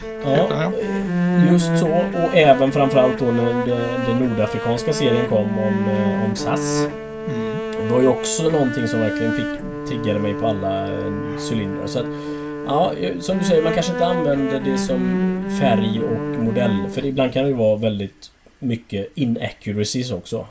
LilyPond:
\new Staff \with { instrumentName = "cello" } { \time 4/4 \tempo 4 = 113 a4. g8 f4 e8 g8 | c'8 b8 a4 b4 c'4 | ais4 a4 g2 | d4 a2. |
d'2 d2~ | d1~ | d4 g8 a8 b4 a8 g8 | fis4 g4 d4 g4 | }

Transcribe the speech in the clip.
ja. Just så och även framförallt då när den nordafrikanska serien kom om, eh, om SAS. Mm. Det var ju också någonting som verkligen fick triggade mig på alla eh, cylindrar. Så att, ja, som du säger, man kanske inte använder det som färg och modell. För ibland kan det ju vara väldigt mycket inaccuracies också.